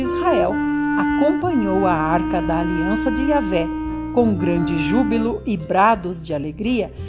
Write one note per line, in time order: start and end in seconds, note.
0.00 0.46 F4
0.46 1.43 D4
1.46 4.34 D#4
4.34 5.29 D4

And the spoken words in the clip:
Israel acompanhou a arca da aliança de Yahvé com grande júbilo e brados de alegria,